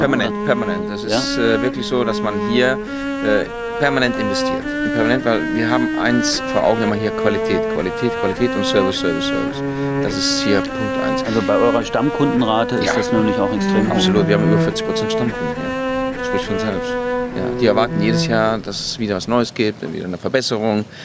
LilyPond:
\new Staff \with { instrumentName = "cello" } { \time 4/4 \tempo 4 = 104 gis2 cis'4 gis4~ | gis4 cis'4 ais4 c'4 | d'4 dis'4. d'8 c'8 ais8 | a4. ais4 c'4 cis'8~ |
cis'8 cis4 cis'4 c'4 cis'8~ | cis'8 ais4 b2 g8 | fis8 e4 a4 b8 c'4 | b8 a8 b4 b,4 e4 | }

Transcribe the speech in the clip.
Permanent, oder? permanent. Das ist äh, wirklich so, dass man hier äh, permanent investiert. Permanent, weil wir haben eins vor Augen immer hier Qualität, Qualität, Qualität und Service, Service, Service. Das ist hier Punkt eins. Also bei eurer Stammkundenrate ist das nämlich auch extrem hoch. Absolut, wir haben über 40 Prozent Stammkunden hier. Das spricht von selbst. Ja, die erwarten jedes Jahr, dass es wieder was Neues gibt, wieder eine Verbesserung,